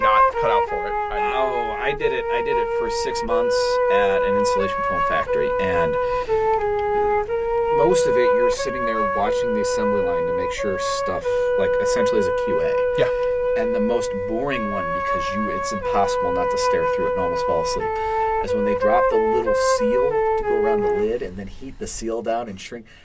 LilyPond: \new Staff \with { instrumentName = "flute" } { \time 4/4 \tempo 4 = 91 c''8 ais'8 gis'2 ais'4~ | ais'4 b'2 cis''4 | b'4. a'8 gis'4 ais'4 | b'4 cis''4 b'2 |
cis''4 b'2.~ | b'2 cis''2 | b'2. a'4 | b'8 c''8 a'8 c''8 b'8 a'8 gis'4 | }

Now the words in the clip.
not cut out for it. I'm, Oh, I did it. I did it for six months at an insulation foam factory, and most of it you're sitting there watching the assembly line to make sure stuff, like essentially as a QA. yeah, And the most boring one because you it's impossible not to stare through it and almost fall asleep. Is when they drop the little seal to go around the lid and then heat the seal down and shrink.